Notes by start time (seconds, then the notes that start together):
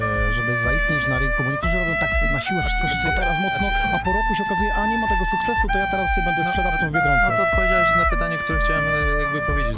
0.00 D5
1.61 E5
2.45 F#5
3.21 G5
4.04 A5
5.68 G5
6.93 F5
7.30 E5
8.09 D5